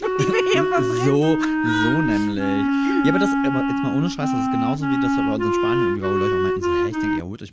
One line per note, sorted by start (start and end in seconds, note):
0.00 1.18 F#4
1.18 2.35 D#4
2.35 4.15 C#4
4.17 4.77 C4
4.78 5.37 C#4
5.37 5.97 F4
5.99 6.59 F#4
6.59 6.89 F4
6.89 7.19 D#4